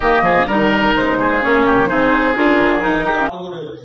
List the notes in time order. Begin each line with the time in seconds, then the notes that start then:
0.00 D#3 A#3 G4 D#5
0.22 F3 G#4
0.46 G3 D#4 A#4
0.95 G#3 C5
1.19 G#4
1.41 A#3 C#4 C#5
1.66 G4
1.86 C4 D#4 G#4 C5
2.35 D4 F4 A#4
2.80 D#4
3.05 G4
3.19 C#4